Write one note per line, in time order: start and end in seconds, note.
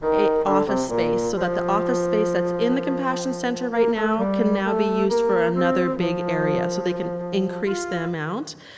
0.01 0.45 D#3
0.45 0.66 D3
0.66 0.88 C3
0.88 1.33 A#2
1.35 3.71 F3
3.71 3.94 A#3
3.95 4.17 A3
4.17 4.62 G3
4.64 5.08 A3
5.08 5.53 A#3
5.54 5.97 C4
5.97 7.65 F3
7.65 8.10 F4